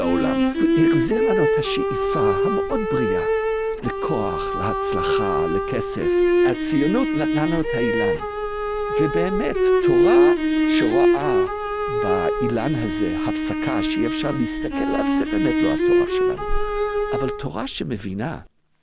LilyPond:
\new Staff \with { instrumentName = "viola" } { \time 4/4 \tempo 4 = 110 c'4 e'4 a'4 g'4~ | g'4 a'2 g'4~ | g'2. f'4 | dis'2 ais'4 gis'4~ |
gis'4. fis'8 f'4 dis'4 | f'8 fis'8 gis'2 dis'4~ | dis'2. cis'4 | dis'4 f'8 fis'8 gis'2 | }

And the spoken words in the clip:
העולם. הוא החזיר לנו את השאיפה המאוד בריאה לכוח, להצלחה, לכסף. הציונות נתנה לנו את האילן. ובאמת, תורה שרואה באילן הזה הפסקה שאי אפשר להסתכל עליו, זה באמת לא התורה שלנו. אבל תורה שמבינה,